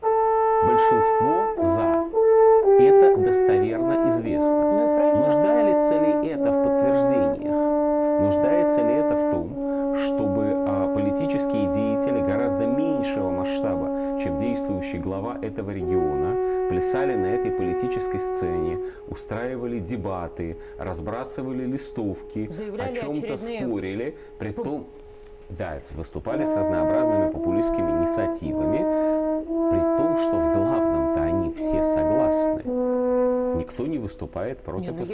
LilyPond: \new Staff \with { instrumentName = "horn" } { \time 4/4 \tempo 4 = 57 a'4. e'8 a'8 g'8 fis'8 e'8 | d'2 cis'4 d'4~ | d'4 cis'2.~ | cis'2. fis'4~ |
fis'2 gis'2~ | gis'1~ | gis'4 dis'4 e'4 dis'4 | e'2 dis'4 b4 | }